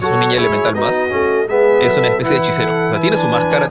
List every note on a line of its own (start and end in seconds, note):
0.00 0.72 F#3
0.00 0.36 F#4
0.00 0.36 A4
0.00 0.73 C#5
0.36 0.73 E4
0.36 0.73 G#4
0.73 1.12 B3
0.73 1.09 D#4
0.73 1.48 F#4
0.73 1.48 D#5
1.09 1.47 A3
1.09 1.46 C#4
1.47 1.84 G#3
1.47 2.21 B3
1.47 1.85 G#4
1.47 2.22 E5
1.84 2.21 F#3
1.84 2.23 A4
2.21 3.69 E3
2.21 3.13 E4
2.21 2.58 B4
2.21 2.94 F#5
2.58 2.95 A4
2.94 3.69 B4
2.94 3.69 G#5
3.15 3.69 D4